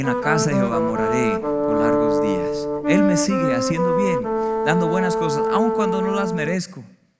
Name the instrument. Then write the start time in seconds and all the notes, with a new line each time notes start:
bassoon
0.03 B3
0.22 A3
0.50 G3
0.70 E3
0.92 A3
1.40 D3
2.82 D4
3.28 C4
3.74 B3
4.22 A3